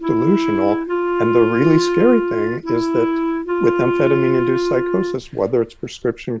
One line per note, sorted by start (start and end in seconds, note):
0.00 0.86 E4
0.86 2.60 F4
2.63 3.45 E4
3.45 5.19 F4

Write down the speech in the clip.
delusional. And the really scary thing is that with amphetamine induced psychosis, whether it's prescription